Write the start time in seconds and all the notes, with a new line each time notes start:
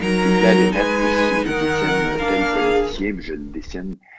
0.00 F#3 D#4 A#4 A#5
0.72 G#3 B4 G#5
1.45 D#3 A#4 F#5
2.19 A#3 D4 F5
2.57 G#4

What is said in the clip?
c'est clair et net que si je dessine tel politicien, je le dessine